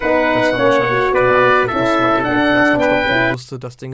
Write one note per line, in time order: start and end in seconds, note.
0.00 0.58 B3
0.00 0.56 D#4
0.00 0.55 B4
0.00 1.11 F#5
0.56 1.11 A#3
0.56 0.84 C#4
0.56 1.14 C#5
0.88 1.70 F#4
1.11 1.67 B3
1.11 1.67 B4
1.11 1.67 D5
1.67 2.23 C#4
1.67 2.23 E4
1.67 2.79 A4
1.67 2.23 E5
2.23 2.76 D4
2.23 3.07 D4
2.23 2.78 F#5
2.76 3.04 B3
2.76 3.34 B4
2.76 3.34 G5
3.06 3.34 C#4
3.06 3.34 E4